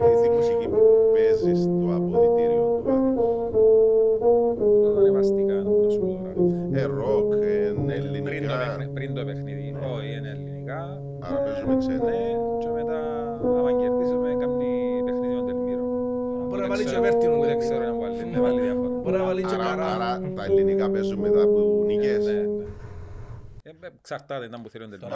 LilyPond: \new Staff \with { instrumentName = "tuba" } { \time 4/4 \tempo 4 = 85 ais4 a4 f4 ais4 | c'8 ais8 a4 ais8 gis8 g4 | gis8 fis8 f8 cis8 gis4 cis4~ | cis1 |
cis'8 c'8 ais2 b4~ | b1 | ais2 b4 fis4~ | fis4 g4 gis2 | }